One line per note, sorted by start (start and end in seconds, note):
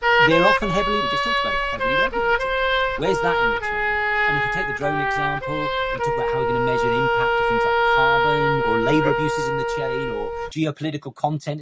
0.01 0.30 A#4
0.30 0.60 C5
0.60 1.79 C#5
1.79 2.09 C5
2.12 2.38 A#4
2.38 2.98 C5
3.03 3.60 A#4
3.60 4.80 G#4
4.81 5.41 G4
5.41 5.98 C5
5.98 10.48 A#4